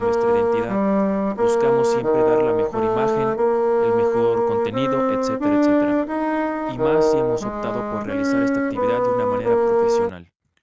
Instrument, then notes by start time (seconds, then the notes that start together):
bassoon
0.00 A#3
0.67 G3
1.36 A#3
2.01 D#3
2.72 A3
3.36 A#3
4.72 C4
5.39 D4
6.07 D#4
6.77 D#3
7.39 G#3
8.06 C#4
8.74 B3
9.44 A#3